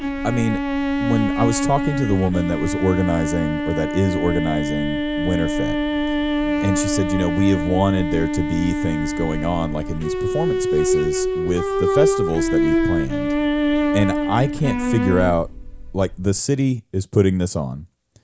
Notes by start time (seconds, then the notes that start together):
0.00 C#4
2.31 D4
10.01 F#4
11.55 G4
12.35 E4
13.08 D4
14.61 B3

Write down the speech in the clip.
I mean, when I was talking to the woman that was organizing or that is organizing Winterfest, and she said, you know, we have wanted there to be things going on like in these performance spaces with the festivals that we've planned, and I can't figure out like the city is putting this on.